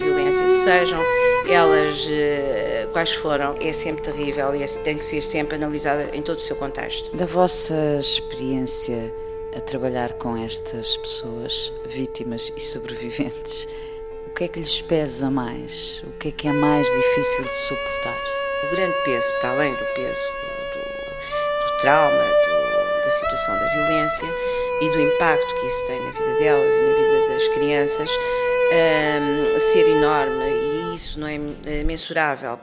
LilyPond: \new Staff \with { instrumentName = "violin" } { \time 4/4 \tempo 4 = 62 fis'4 b'8 g'8 a'2~ | a'1~ | a'1~ | a'1~ |
a'4 b'4 cis''2~ | cis''2 d''2 | e''4 b'2 a'4~ | a'4 b'4 a'2 | }